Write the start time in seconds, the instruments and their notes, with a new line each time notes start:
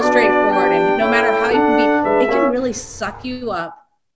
0.00 tuba B3, trombone D4, horn F#4, trumpet D5
0.50 horn G4, trumpet G5
1.00 tuba C#4, trombone E4, horn A4
1.51 trombone D4, tuba D4, trumpet F#5
2.03 tuba G#3, horn B4, trumpet E5
2.28 tuba A#3, trombone C#4, horn C#5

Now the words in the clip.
straightforward, and no matter how you can be, it can really suck you up